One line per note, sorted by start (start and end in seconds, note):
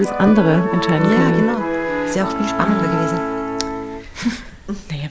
0.00 0.34 G#3
0.00 0.32 B3
0.00 0.62 B4
0.00 0.33 D5
0.33 0.95 A3
0.33 0.64 C#4
0.33 0.94 C#5
0.64 0.95 E4
0.64 1.57 A4
0.94 1.57 D3
0.94 1.57 F#4
0.94 2.18 B4
1.57 2.18 E3
1.57 1.86 E4
1.57 2.17 G#4
1.86 2.17 D4
2.17 4.03 A2
2.17 4.04 C#4
2.17 4.02 E4
2.17 4.05 A4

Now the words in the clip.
das andere entscheiden Ja, können. genau. Ist ja auch viel spannender gewesen. Naja,